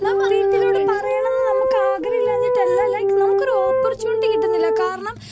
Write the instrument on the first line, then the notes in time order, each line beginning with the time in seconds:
horn
0.00 G4
1.00 C5
2.00 B4
2.98 G4
3.45 C5
3.99 A4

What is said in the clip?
വീട്ടിലോട് പറയണമെന്ന് നമുക്ക് ആഗ്രഹമില്ലാഞ്ഞിട്ടല്ല. ലൈക്ക് നമുക്കൊരു ഓപ്പർച്യൂണിറ്റി കിട്ടുന്നില്ല. കാരണം